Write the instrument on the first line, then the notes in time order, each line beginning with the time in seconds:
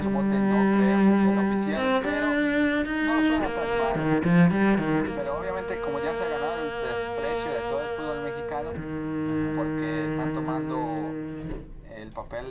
cello
0.00 G3
1.75 C4
2.04 D4
2.85 D#4
3.44 A#3
3.95 D#3
4.24 F3
4.50 G3
4.78 D#3
5.06 A#3
8.76 D#3